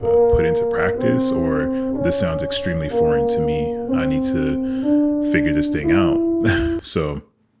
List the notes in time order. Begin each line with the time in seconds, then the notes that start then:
0.02 A#3
0.97 C4
1.94 C#4
2.90 A#3
3.87 C4
4.83 D4
5.83 E4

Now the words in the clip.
uh, put into practice? Or this sounds extremely foreign to me? I need to figure this thing out. so